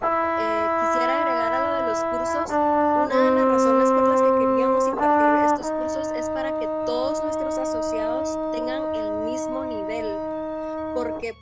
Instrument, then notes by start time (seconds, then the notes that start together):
trombone
0.02 E4
2.49 D4
3.09 C4
4.99 D4
5.60 D#4